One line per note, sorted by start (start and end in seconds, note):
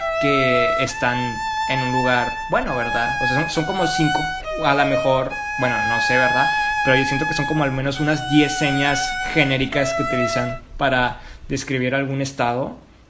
0.00 0.88 E5
0.88 2.64 A5
2.67 3.54 G#5
3.54 4.42 F#5
4.44 5.29 D#5
5.29 7.93 G#5
7.93 9.69 F#5
9.71 10.60 E5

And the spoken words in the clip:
que están en un lugar bueno, ¿verdad? O sea, son, son como cinco, a lo mejor, bueno, no sé, ¿verdad? Pero yo siento que son como al menos unas diez señas genéricas que utilizan para describir algún estado